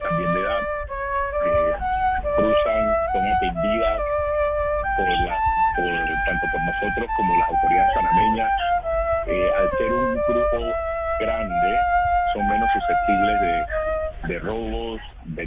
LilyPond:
\new Staff \with { instrumentName = "flute" } { \time 4/4 \tempo 4 = 136 d''2 cis''4 d''4 | fis''4 d''4 e''4 fis''4 | e''4 d''2 g''4 | a''4 g''2. |
a''4 g''4 a''4 g''8 f''8 | e''4 d''4 c''4 d''4 | e''2 f''2 | g''4 f''2 dis''4 | }